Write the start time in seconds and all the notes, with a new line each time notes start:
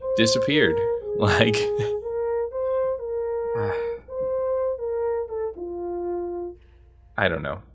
0.00 C5
0.50 A#4
1.00 G#4
2.01 A#4
2.51 C5
2.99 A#4
4.08 C5
4.78 A#4
5.28 A4
5.56 F4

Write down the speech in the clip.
disappeared. Like i don't know.